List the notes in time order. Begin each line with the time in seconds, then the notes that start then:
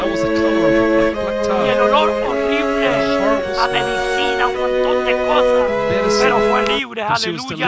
0.00 A3 E4 C#5
1.11 G#3 G#4 C5 D#5
2.26 C#4 C#5 E5
3.41 A#3 F#4 F#5
4.53 B3 B4 D#5
5.65 G#3 G#4 E5